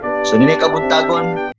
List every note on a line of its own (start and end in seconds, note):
0.00 0.77 B3
0.00 1.52 D4
0.00 1.52 G4
0.00 0.75 D5
0.75 1.17 C4
0.75 1.13 E5
1.15 1.52 B3
1.15 1.34 F5
1.36 1.52 G5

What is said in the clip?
So nini kabuntagon,